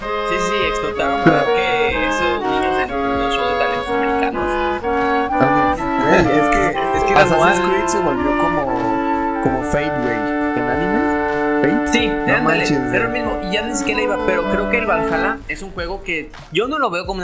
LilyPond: <<
  \new Staff \with { instrumentName = "flute" } { \time 4/4 \tempo 4 = 125 dis''2 f''4 fis''4 | gis''4 fis''4 f''2 | fis''4 gis''4 fis''4 g''4 | a''4 f''4 g''4 a''4~ |
a''4 ais''4 a''4. g''8 | fis''1~ | fis''1~ | fis''2 e''2 | }
  \new Staff \with { instrumentName = "oboe" } { \time 4/4 c''2 cis''2 | c''4 ais'8 c''8 cis''2~ | cis''4 b'4 cis''4 d''4 | e''4 d''4 c''2~ |
c''4 d''4 a'2~ | a'1~ | a'1~ | a'4 b'2 a'8 g'8 | }
  \new Staff \with { instrumentName = "clarinet" } { \time 4/4 gis'2. ais'4 | dis'8 f'8 fis'4 gis'2 | cis'4 f'4 cis'4 d'4 | e'4 a'4 g'4 f'4~ |
f'2 e'2 | d'1~ | d'1~ | d'2. cis'4 | }
  \new Staff \with { instrumentName = "bassoon" } { \time 4/4 gis2 cis'8 c'8 ais4 | gis4 dis'4 cis'4 b4 | ais4 gis4 ais4 b4 | cis'4 d'4 e'4 f'4 |
e'4 d'4 cis'2 | d'2 d2~ | d2. d'4~ | d'8 cis'8 b8 a8 g4 a4 | }
>>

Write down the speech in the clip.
Sí, sí, explotaron peor que esos niños en los shows de talentos americanos. Güey, es que, es que Assassin's Creed se volvió como, como Fate, güey. En anime, Fate. Sí, no ándale, manches. era lo mismo. Y ya ni siquiera iba. Pero creo que el Valhalla es un juego que yo no lo veo como.